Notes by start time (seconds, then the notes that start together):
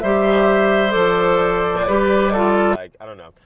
0.00 G3 G4 C5 E5
0.89 F3 A4 D5
1.87 G3 G4 B4
2.32 F4 A4